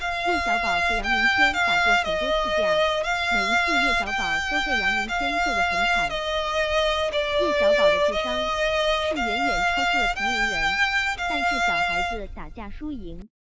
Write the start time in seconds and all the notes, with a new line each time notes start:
0.00 F5
1.03 G5
1.53 F5
2.03 D#5
3.03 F5
4.05 G5
5.08 F5
6.09 D#5
7.12 D5
8.12 D#5
9.16 F5
10.15 G5
11.17 F5